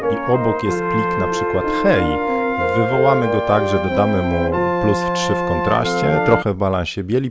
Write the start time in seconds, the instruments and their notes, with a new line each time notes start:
0.00 tuba A#3, trombone C#4, horn A#4, trumpet C#5
0.31 trombone D#4, trumpet C5
0.64 tuba F3, trombone F4, horn A4
1.30 tuba F4
1.63 tuba D#4
1.94 tuba D4, horn A#4, trumpet F5
2.26 tuba C4
2.57 tuba A#3, horn C5
2.92 tuba A3
3.21 tuba A#3, horn D5, trumpet G5
3.55 tuba G3
3.88 tuba C4, trombone E4, horn C5
4.51 tuba F3, trombone F4, trumpet A5
5.80 trombone C4, horn A4, trumpet F5
6.12 trombone D4